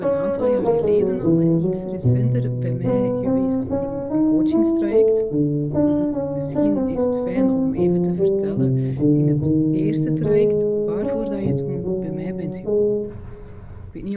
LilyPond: \new Staff \with { instrumentName = "tuba" } { \time 4/4 \tempo 4 = 147 cis'4 b8 ais8 gis8 fis8 e4 | fis4 b,2 b4 | c'4 cis'4 dis'4 e'4 | a4 d4 d'4 cis'4 |
d'8 c'8 b4 c'4 f4 | g4 c4 d4 dis4~ | dis4 gis2 cis'4 | cis4 fis2 gis4 | }